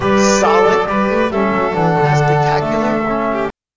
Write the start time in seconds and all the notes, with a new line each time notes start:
0.00 G3 G4 B4 D5
0.42 A4
0.64 F#3
0.86 G3 G4 B4
1.10 A3
1.29 G3 C#4 A4 E5
1.52 F#3
1.72 E3 D4 F#5
1.98 D3
2.60 A3 E5
3.07 C#4
3.32 G4